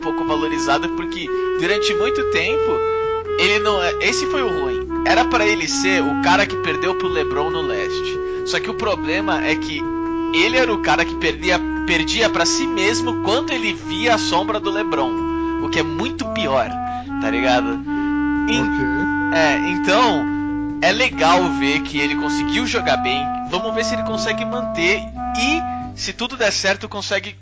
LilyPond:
\new Staff \with { instrumentName = "clarinet" } { \time 4/4 \tempo 4 = 74 e'4. fis'8 gis'4 a'4 | gis'4 fis'4 e'4 cis'4 | fis'2. dis'4 | e'2 dis'4 e'4~ |
e'4 dis'4 e'2 | a8 b8 cis'4 d'2~ | d'2 cis'4 d'4 | b4 a2 b4 | }